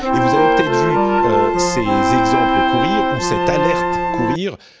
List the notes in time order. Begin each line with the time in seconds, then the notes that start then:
0.00 C4 E4 C5 G5
0.34 A#3
0.64 A3 F4 A5
0.92 G3 A#4
1.21 A3 C5
1.52 F3
1.83 C4 E4 G5
3.17 F3 F4 A5
4.07 E4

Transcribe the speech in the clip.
Et vous avez peut-être vu euh, ces exemples courir, ou cette alerte courir.